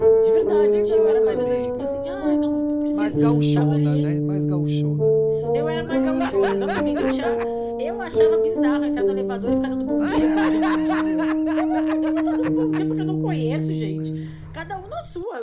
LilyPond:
\new Staff \with { instrumentName = "tuba" } { \time 4/4 \tempo 4 = 135 a4 gis4 a4 b4 | cis'4 d'2 d4~ | d2.~ d16 a8.~ | a16 ais4 c'4 g4 d'8 c'16~ |
c'16 ais2 a4 d'8.~ | d'16 g4 c'4 d'8 dis'4~ dis'16~ | dis'1 | dis1 | }